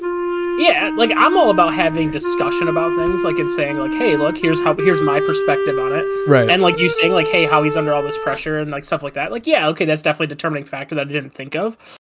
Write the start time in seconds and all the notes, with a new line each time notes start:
0.00 F4
0.75 D#4
2.21 F4
3.64 D#4
4.38 F4
4.76 G4
6.58 A4
6.76 A#4
6.94 A4